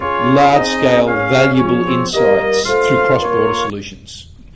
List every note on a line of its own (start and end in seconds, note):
0.00 0.53 C#4
0.00 0.52 F4
0.00 2.11 G#4
0.00 0.49 C#5
0.52 1.06 C4
0.52 1.05 D#4
0.52 1.06 D#5
1.06 1.59 C#4
1.06 1.85 C#4
1.06 1.57 F5
1.57 2.12 F3
1.57 2.10 C#5
1.85 2.12 C4
2.12 2.65 G3
2.12 2.64 A#3
2.12 2.66 A#4
2.12 2.64 D#5
2.64 3.19 A3
2.64 3.70 F4
2.64 3.19 C5
2.64 3.17 F5
3.19 3.70 A#3
3.19 3.70 A#4
3.19 3.70 C#5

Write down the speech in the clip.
large scale, valuable insights through cross border solutions